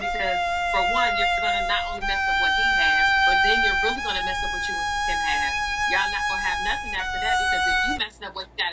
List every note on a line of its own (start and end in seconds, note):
0.00 2.00 F5
2.00 3.97 G5
3.97 6.97 G#5
6.99 7.99 F#5